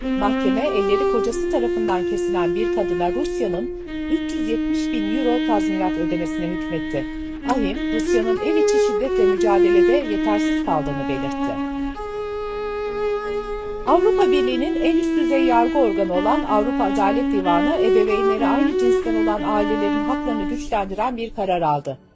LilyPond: \new Staff \with { instrumentName = "viola" } { \time 4/4 \tempo 4 = 93 c'4 g'4 f'2~ | f'2 dis'2~ | dis'2.~ dis'8 cis'8 | dis'8 f'16 fis'16 gis'4 fis'8 f'4 dis'8~ |
dis'8 cis'2 gis'4.~ | gis'4. fis'4 e'4.~ | e'4 d'8 cis'4. d'8 fis'8 | g'8 cis'8 fis'8 e'8 d'2 | }